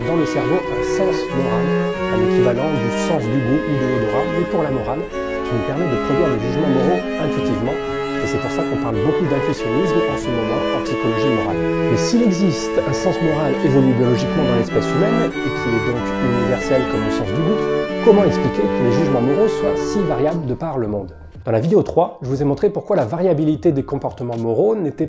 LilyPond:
<<
  \new Staff \with { instrumentName = "violin" } { \time 4/4 \tempo 4 = 94 b'2 cis''2 | dis''4 c''2. | cis''8 dis''8 e''4 dis''2 | e''2 a'8 b'8 cis''4 |
d''4 cis''4 b'4 cis''4~ | cis''2 d''4 e''4 | fis''4 e''2 d''4~ | d''4 b'4 a'2 | }
  \new Staff \with { instrumentName = "violin" } { \time 4/4 fis'4 b'2 ais'8 gis'8 | ais'4 gis'2. | fis'4 gis'4 a'4 gis'4~ | gis'2 fis'8 gis'8 a'4 |
b'4 a'4 gis'4 a'4~ | a'2. g'4 | fis'4 b'4 a'8 e'8 fis'4 | a'4. g'4. fis'4 | }
  \new Staff \with { instrumentName = "viola" } { \time 4/4 dis'4 fis'4 gis'4 fis'4 | dis'1 | cis'2. c'4 | cis'2 d'4 e'4~ |
e'1~ | e'2 a8 b8 cis'4 | d'2 cis'4 a4 | d'1 | }
  \new Staff \with { instrumentName = "cello" } { \time 4/4 b,8 cis8 dis4 f4 fis4 | g4 gis2. | a4 gis4 fis4 gis4 | cis2 d4 a4 |
gis4 a4 e4 a4~ | a4 g4 fis4 e4 | d4 g4 a4 d4 | fis4 g4 d2 | }
>>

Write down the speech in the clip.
dans le cerveau un sens moral, un équivalent du sens du goût ou de l'odorat, mais pour la morale, qui nous permet de produire des jugements moraux intuitivement, et c'est pour ça qu'on parle beaucoup d'intuitionnisme en ce moment en psychologie morale. Mais s'il existe un sens moral évolué biologiquement dans l'espèce humaine, et qu'il est donc universel comme le sens du goût, comment expliquer que les jugements moraux soient si variables de par le monde? Dans la vidéo 3, je vous ai montré pourquoi la variabilité des comportements moraux n'était